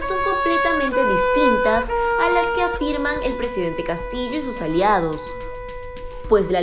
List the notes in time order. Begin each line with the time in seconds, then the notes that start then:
0.00 C#5
0.91 B4
1.88 A#4
2.79 B4